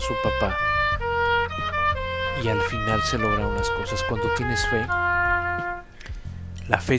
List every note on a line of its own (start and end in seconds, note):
0.00 0.48 C5
0.48 0.97 D5
1.00 1.48 A#4
1.49 1.72 D#5
1.72 1.94 D5
1.94 2.43 C5
2.45 2.69 A#4
2.70 3.18 D#5
3.18 3.40 D5
3.40 3.87 A#4
3.87 4.11 C5
4.15 4.39 A#4
4.39 4.87 G#4
4.87 5.85 F4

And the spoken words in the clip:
su papá y al final se lograron las cosas. Cuando tienes fe, la fe